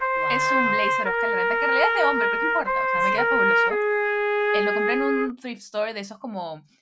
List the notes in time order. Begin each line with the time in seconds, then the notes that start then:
0.00 C5
1.05 A#4
2.65 C5
3.17 A#4
3.70 G#4